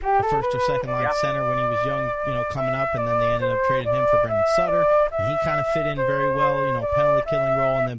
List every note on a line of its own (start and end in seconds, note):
0.02 0.22 G4
0.22 0.41 A4
0.41 0.83 B4
0.86 2.56 D5
2.56 2.97 E5
2.97 3.39 D5
3.40 3.82 C5
3.85 4.27 D5
4.28 4.66 E5
4.66 5.09 D5
5.10 5.96 E5
5.96 6.81 C5
6.81 7.23 D5
7.25 7.89 E5